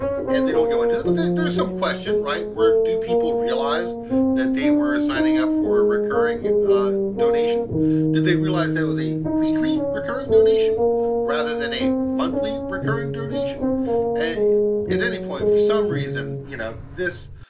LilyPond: \new Staff \with { instrumentName = "tuba" } { \time 4/4 \tempo 4 = 117 cis'8 c'8 ais4 f4 fis4 | gis4 a4 ais2 | c'4 d'4 dis'4 gis4 | ais8 gis8 g4 ais4 dis4~ |
dis2 dis'4 cis'4 | a4 ais2 c'4 | cis'4 cis4 cis'8 c'8 ais4 | gis4 fis4 gis4 cis4 | }